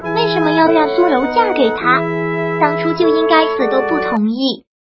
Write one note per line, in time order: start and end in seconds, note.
0.00 0.61 E3
0.00 1.19 E4
0.00 0.60 G#4
0.00 0.63 G#5
0.63 1.21 A3
0.63 1.22 C#5
0.63 1.80 F#5
1.21 1.79 B3
1.21 1.80 D#4
1.21 1.51 B4
1.51 1.80 A4
1.79 2.98 E3
1.79 3.58 E4
1.79 2.98 G#4
1.79 2.99 E5
2.98 3.58 A3
2.98 4.16 A4
2.98 3.59 C#5
3.58 3.88 G#3
3.58 4.17 F#4
3.58 4.17 D5
3.88 4.17 F#3